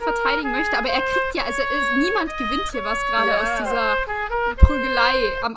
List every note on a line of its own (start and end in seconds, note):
0.00 0.43 A#4
0.43 0.87 G#4
0.87 1.32 C5
1.36 2.26 C#5
2.26 2.72 D#5
2.73 3.64 C#5
3.64 4.07 C5
4.07 4.30 G#4
4.30 4.52 A#4
4.57 5.46 C5